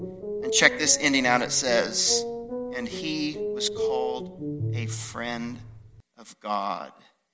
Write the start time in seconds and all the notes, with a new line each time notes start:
0.00 F#3
0.21 G#3
0.41 A3
0.61 B3
0.83 C#4
1.24 C#3
1.66 F#3
2.07 A#3
2.48 B3
2.90 F#3
3.34 G#3
3.76 A3
4.17 F#3
4.38 D3
4.58 A2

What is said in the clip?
And check this ending out it says, And he was called a friend of God.